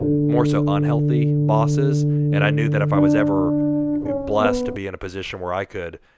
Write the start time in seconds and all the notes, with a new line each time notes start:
0.00 D3
2.91 D4
4.04 C#4
4.38 B3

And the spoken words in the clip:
more so unhealthy bosses, and Mm. I knew that if I was ever blessed to be in a position where I could